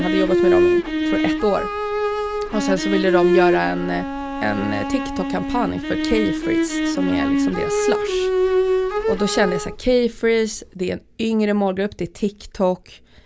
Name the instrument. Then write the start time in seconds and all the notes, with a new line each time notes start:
viola
0.00 D#4
0.27 F4
0.86 D#4
1.38 G#4
2.52 C#4
2.77 D#4
3.04 F4
3.60 C#4
5.82 D#4
6.42 E4
6.69 D#4
6.94 C#4
7.52 G#4
8.07 F#4
8.90 G#4
9.02 A4
9.17 G#4